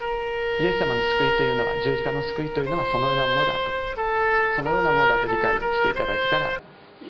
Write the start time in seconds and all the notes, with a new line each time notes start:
0.00 A#4
2.65 C5
3.96 A4
4.64 A#4
5.27 A4
5.60 A#4
5.95 C5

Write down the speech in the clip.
イエス様の救いというのは十字架の救いというのはそのようなものだとそのようなものだと理解していただけたら